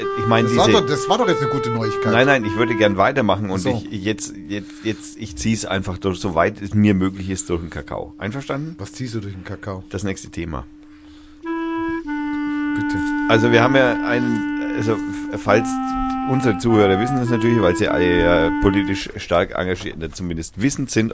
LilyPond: \new Staff \with { instrumentName = "clarinet" } { \time 4/4 \tempo 4 = 101 g'2 a'4 g'4 | e'4 d'2.~ | d'1~ | d'1~ |
d'2.~ d'16 e'8.~ | e'16 d'2.~ d'8.~ | d'2 c'2 | b4 e'4 d'2 | }